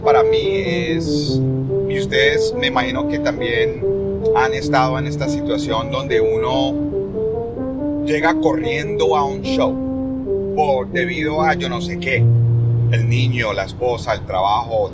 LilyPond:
\new Staff \with { instrumentName = "tuba" } { \time 4/4 \tempo 4 = 143 a4 g8 f8 e8 d8 c4 | g4 a4 b8 c'8 d'4 | b8 a8 g4 a4 d4~ | d8 d'4 cis'4 a4 d'8~ |
d'8 g8 a8 ais8 c'8 d'4 dis'8~ | dis'8 ais8 gis8 g4 c'4.~ | c'8 g4. f8 dis8 f4~ | f4 ais,2. | }